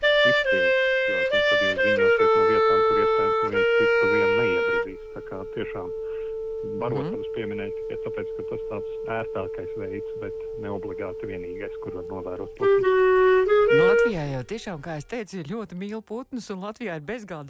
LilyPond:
\new Staff \with { instrumentName = "clarinet" } { \time 4/4 \tempo 4 = 136 d''4 c''2 d''4 | c''8 ais'8 a'2. | ais'2. a'4~ | a'1~ |
a'1~ | a'1~ | a'1~ | a'8 g'8 fis'4. gis'8 ais'4 | }